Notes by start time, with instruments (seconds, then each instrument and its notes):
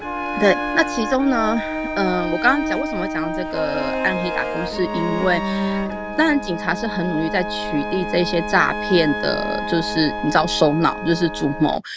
0.00 cello D4, trombone F4, viola A#4, oboe G#5
1.18 cello D#4, trombone D#4, oboe G5
3.52 cello C4, viola C5, oboe G#5
4.12 cello A#3
4.71 cello G#3, viola C#5, oboe A#5
5.30 cello G3
5.88 cello G#3, viola C5, oboe G#5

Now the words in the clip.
对，那其中呢，嗯、呃，我刚刚讲为什么讲这个暗黑打工，是因为。当然，警察是很努力在取缔这些诈骗的，就是你知道首脑就是主谋。